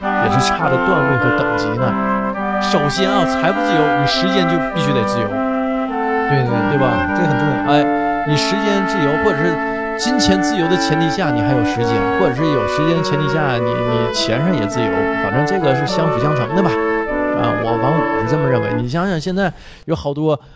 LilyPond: <<
  \new Staff \with { instrumentName = "flute" } { \time 4/4 \tempo 4 = 102 g'4 a'4 b'4 c''4 | d''4 e''4 f''4 e''4 | d''4 e''4 fis''4 g''4~ | g''4 f''4 e''2~ |
e''4 fis''4 g''4 fis''4~ | fis''4 d''4 cis''4 d''4 | e''2 fis''4 d''4 | cis''4 d''4 cis''4 b'4 | }
  \new Staff \with { instrumentName = "oboe" } { \time 4/4 d'8 e'8 f'2 e'4 | g'1~ | g'2 a'4 ais'8 c''8 | ais'4 a'2.~ |
a'2.~ a'8 b'8 | cis''4 b'4 ais'4 b'4~ | b'4 a'4. gis'8 a'8 b'8 | a'4. gis'8 a'4. gis'8 | }
  \new Staff \with { instrumentName = "clarinet" } { \time 4/4 b4 c'4 d'4 g4 | b4 c'4 d'4 c'4 | g4 c'2 d'4~ | d'2 cis'2~ |
cis'4 d'4 e'4 d'4 | cis'4 fis'2. | e'8 d'8 cis'4 d'8 e'8 fis'4 | e'4 d'4 e'4.~ e'16 d'16 | }
  \new Staff \with { instrumentName = "bassoon" } { \time 4/4 g4 f8 e8 d4 c4 | g4 c'4 b4 c'4 | b4 c'4 a4 g8 fis8 | g4 d4 a2~ |
a4 d'4 cis'4 d'4 | ais4 b4 fis4 b8 a8 | gis4 a4 d8 e8 fis8 gis8 | a4 b,4 cis8 d8 e4 | }
>>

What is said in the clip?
也是差的段位和等级呢。首先啊，财富自由，你时间就必须得自由，对对对吧？这个很重要。哎，你时间自由，或者是金钱自由的前提下，你还有时间，或者是有时间前提下，你你钱上也自由，反正这个是相辅相成的吧？啊，我反正我是这么认为。你想想，现在有好多